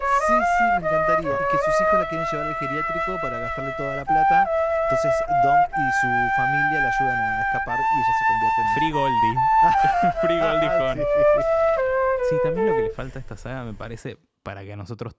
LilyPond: \new Staff \with { instrumentName = "flute" } { \time 4/4 \tempo 4 = 148 cis''8 dis''8 f''4 dis''4 cis''4 | dis''4 e''2.~ | e''2 g''4 e''4~ | e''4 f''4 g''2~ |
g''2. a''4~ | a''2 ais''4 a''4 | g''8 f''8 e''2 d''4 | e''4 c''4 b'4 a'4 | }